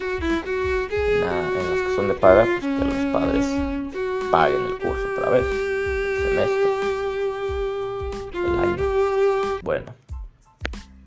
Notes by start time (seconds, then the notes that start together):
0.00 F#4
0.21 E4
0.45 F#4
0.90 G#4
1.30 F#4
2.21 F4
2.61 C#4
3.93 F#4
4.79 G4
8.33 F4
8.77 G4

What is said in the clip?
En, en las que son de paga, pues que los padres paguen el curso otra vez, el semestre, el año. Bueno.